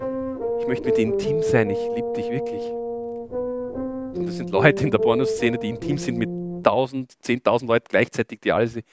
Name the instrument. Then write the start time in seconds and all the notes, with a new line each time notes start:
tuba
0.00 C4
0.39 A#3
0.84 A3
1.06 G3
1.23 A3
1.64 A#3
3.31 B3
3.74 C4
4.13 F3
4.52 G3
4.97 A3
5.38 A#3
5.81 F3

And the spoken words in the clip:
ich möchte mit dir intim sein, ich liebe dich wirklich sondern das sind Leute in der Pornoszene, die intim sind mit 1000, 10.000 Leuten gleichzeitig, die alle